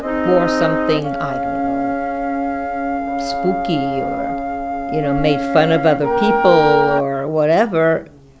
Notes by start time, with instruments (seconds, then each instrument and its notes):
0.00 bassoon C4, clarinet D#4, oboe G#4, flute D#5
0.99 clarinet C#4, bassoon C#4, flute F5
3.05 bassoon C#3
5.00 bassoon C#4
6.01 bassoon A#3, oboe A#4, flute G5